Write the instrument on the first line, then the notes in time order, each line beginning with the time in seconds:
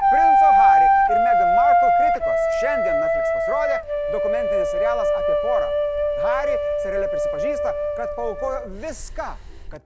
flute
0.00 G5
1.08 F5
2.19 E5
3.81 D5